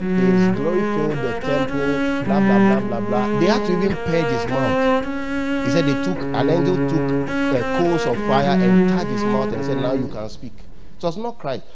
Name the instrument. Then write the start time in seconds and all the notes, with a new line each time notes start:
cello
0.00 F#3
0.54 G#3
1.13 A#3
1.42 C4
1.68 C#4
2.26 G3
2.78 G#3
3.92 A#3
4.49 C4
5.03 C#4
6.19 C#3
7.27 C#4
7.59 C4
7.85 A#3
8.15 G#3
8.43 F#3
8.98 G#3
9.52 C#3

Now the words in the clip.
His glory filled the temple, blah, blah, blah, blah, blah. They had to even purge his mouth. He said they took, an angel took uh, coals of fire and touched his mouth and said, now you can speak. So it's not Christ.